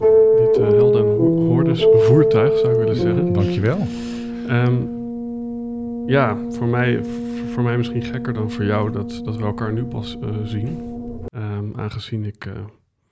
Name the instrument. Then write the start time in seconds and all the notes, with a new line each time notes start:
tuba
0.01 A3
0.60 G#3
1.18 E3
1.79 A3
2.99 F3
3.58 A#3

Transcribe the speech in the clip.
dit uh, helden en hordes voertuig, zou ik willen zeggen. Dankjewel. Um, ja, voor mij, voor mij misschien gekker dan voor jou dat, dat we elkaar nu pas uh, zien. Um, aangezien ik uh,